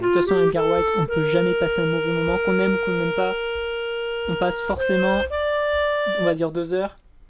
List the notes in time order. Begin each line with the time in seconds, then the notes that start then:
0.00 F4
0.26 G4
0.54 A4
1.07 A#4
4.76 C5
5.29 D5